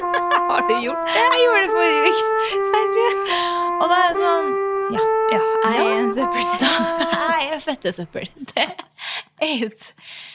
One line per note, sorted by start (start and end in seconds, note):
0.00 0.82 F4
0.83 1.65 E4
1.66 2.48 A4
2.50 3.28 G4
3.28 4.10 F4
4.13 4.94 G4
4.94 5.74 A4
5.74 6.15 G4
6.20 6.59 F4
6.59 7.42 E4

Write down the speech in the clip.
Har du gjort det? Jeg gjorde det forrige uke. Seriøst? Og da er jeg sånn Ja. Ja, jeg er en søppelsekk. Jeg er fettesøppel. Det er ikke